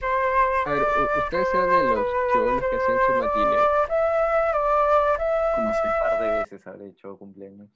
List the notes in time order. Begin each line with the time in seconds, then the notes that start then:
0.01 C5
0.65 D5
1.32 C5
1.95 B4
2.60 C5
3.21 D5
3.88 E5
4.52 D5
5.18 E5